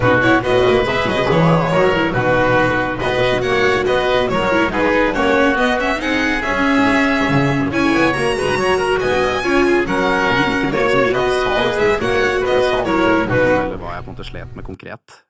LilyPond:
<<
  \new Staff \with { instrumentName = "violin" } { \time 4/4 \tempo 4 = 140 b'8 cis''8 dis''4 e''8 dis''8 cis''4~ | cis''4 b'2 dis''4 | fis''4 dis''4 cis''4 b'4 | cis''4 dis''8 e''8 fis''4 e''4~ |
e''2 gis''4 ais''4~ | ais''4 gis''2 fis''4~ | fis''4 cis''4 dis''4. e''8 | fis''4 dis''4 cis''4 b'4 | }
  \new Staff \with { instrumentName = "oboe" } { \time 4/4 fis'4 b'2. | ais'4 fis'2 b'4 | cis''4 b'4 ais'4 gis'4 | fis'2 gis'2~ |
gis'2 cis''4. b'8 | cis''8 ais'8 dis''4 cis''8 gis'8 ais'4~ | ais'4 cis''4 b'2 | cis''4 b'4 ais'4 fis'4 | }
  \new Staff \with { instrumentName = "viola" } { \time 4/4 dis'8 e'8 fis'4 gis'2 | fis'8 e'8 dis'2 fis'4~ | fis'2~ fis'8 e'8 dis'4 | cis'4 b8 cis'8 dis'4 cis'4~ |
cis'2 e'4 fis'4~ | fis'2 f'4 cis'4~ | cis'4 fis'2 gis'4 | fis'2 e'4 dis'4 | }
  \new Staff \with { instrumentName = "double bass" } { \time 4/4 b,4 b8 ais8 gis8 fis8 e4 | fis4 b,2 b4 | ais4 b4 fis4 gis4 | ais4 b4 c'4 cis'4~ |
cis'4 cis4 cis'8 b8 ais8 gis8 | fis4 b4 cis'4 fis4~ | fis4 ais4 b4 ais8 gis8 | ais4 b4 fis4 b,4 | }
>>